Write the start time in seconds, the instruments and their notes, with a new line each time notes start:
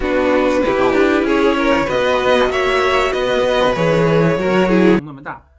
0.00 cello B3, viola D4, violin F#4 B4
0.64 viola E4, cello E4, violin G4
0.93 cello D4
1.23 cello C#4, violin G#4 C#5
1.57 violin A#4
1.85 cello B3, viola F#4, violin B4 D#5
2.49 cello A#3, violin C#5 E5
3.12 cello B3, violin B4 D#5
3.75 cello E3, viola G#4, violin C#5
4.37 cello F#3, viola F#4, violin A#4
4.68 viola E4, violin G#4